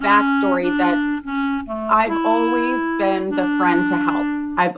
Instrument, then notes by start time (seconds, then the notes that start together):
clarinet
0.00 C#4
0.60 D4
1.23 C#4
1.65 A3
2.06 E4
3.27 D4